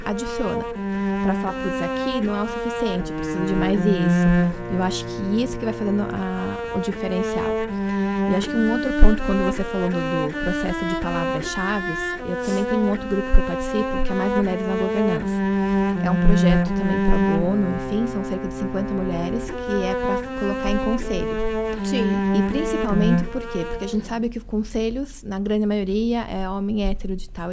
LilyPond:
\new Staff \with { instrumentName = "cello" } { \time 4/4 \tempo 4 = 80 ais4 g4 c'4 ais4 | dis4 f4 ais,2~ | ais,16 ais4 a4 g4 d'8.~ | d'16 c'8 ais8 c'8 d'8 e'8 c'8 f'8.~ |
f'16 b4 c'4. b8 a8.~ | a16 g4 f4 g4 c8.~ | c2 b4 c'4 | a4 g4 a8 f8 ais4 | }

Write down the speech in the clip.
adiciona. Para falar, putz, aqui não é o suficiente, preciso de mais isso. Eu acho que isso que vai fazendo a, o diferencial. E acho que um outro ponto, quando você falou do, do processo de palavras-chave, eu também tenho um outro grupo que eu participo, que é Mais Mulheres na Governança. É um projeto também pro bono, enfim, são cerca de 50 mulheres, que é para colocar em conselho. Sim. E principalmente por quê? Porque a gente sabe que os conselhos, na grande maioria, é homem hétero de tal